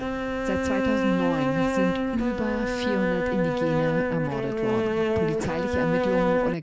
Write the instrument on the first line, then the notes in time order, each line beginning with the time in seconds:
cello
0.00 C4
2.19 B3
4.30 A3
5.46 B3